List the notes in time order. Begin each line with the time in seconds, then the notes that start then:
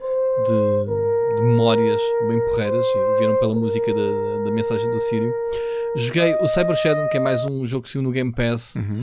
0.00 C5
0.87 A#4
2.63 C5
3.52 A#4
6.16 D#5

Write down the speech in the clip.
de, de memórias bem porreiras e viram pela música da, da, mensagem do Sírio. Joguei o Cyber Shadow, que é mais um jogo que saiu no Game Pass, Uhum.